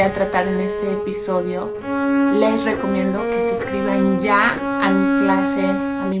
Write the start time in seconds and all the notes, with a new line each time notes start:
0.00 G#3
1.81 C#4
2.75 C4
3.16 A#3
3.63 C4
4.55 C#4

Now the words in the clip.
a tratar en este episodio, les recomiendo que se escriban ya a mi clase, a mi